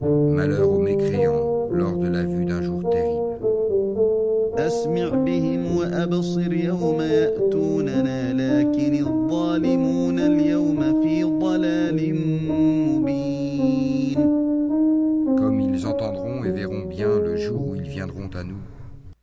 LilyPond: \new Staff \with { instrumentName = "tuba" } { \time 4/4 \tempo 4 = 106 d4 g4 ais4 f4~ | f4 ais4 a8 g8 a4 | ais4 c'4 f2 | ais8 a8 g4 c'4 d'4 |
dis'4 c'4 d'4 dis'4~ | dis'4 dis4 dis'4 cis'4 | c'4 d'4 dis'4 c'4 | cis'4 fis4 gis4 cis4 | }